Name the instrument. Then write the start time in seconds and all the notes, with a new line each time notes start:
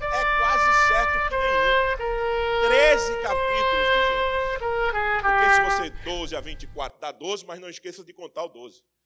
oboe
0.00 D5
1.30 C5
1.99 A#4
3.28 C5
4.60 A#4
4.92 G#4
5.22 G4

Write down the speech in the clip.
É quase certo que nenhum. Treze capítulos de Gênesis. Porque se você 12 a 24 dá 12, mas não esqueça de contar o 12.